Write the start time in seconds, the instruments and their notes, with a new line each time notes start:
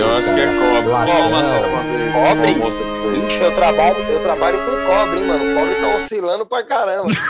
0.00 cello D4, viola F4, violin A#4 F5
0.85 cello D#4, viola D#4, violin G5
1.74 cello D#3
2.60 cello G#3, violin C5 D#5
3.49 viola G#4
4.36 cello C#4, violin C#5 E5
5.18 viola C#4, violin A4 F#5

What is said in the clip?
Eu acho que cara. é cobre. Latão. uma matéria uma vez Cobre? moça que fez. Ixi, eu trabalho, eu trabalho com cobre, hein, mano. O cobre tá oscilando pra caramba.